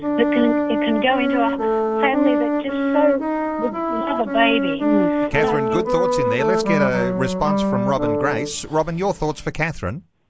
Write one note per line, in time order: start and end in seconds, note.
0.00 1.06 D4
1.08 1.57 C#4
1.57 2.10 A3
2.10 2.64 D4
2.66 3.19 C#4
3.19 3.72 D#4
3.72 4.25 E4
4.25 4.78 C#4
4.78 5.31 D4
5.31 5.84 A3
5.84 6.36 B3
6.36 6.63 A3
6.64 6.90 G3
6.92 7.42 F#3
7.42 7.95 G3
7.95 8.48 D3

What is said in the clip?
That can it can go into a family that just so would love a baby. Mm. Catherine, good thoughts in there. Let's get a response from Robin Grace. Robin, your thoughts for Catherine?